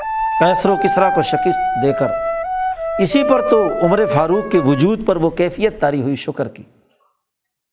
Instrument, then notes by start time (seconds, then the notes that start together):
flute
0.00 A5
0.64 G5
1.24 F#5
1.86 E5
2.43 F#5
2.76 E5
3.09 D5
3.68 E5
3.96 D5
4.30 C#5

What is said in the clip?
کیسر و کسرا کو شکست دے کر۔ اسی پر تو عمر فاروق کے وجود پر وہ کیفیت تاری ہوئی، شکر کی۔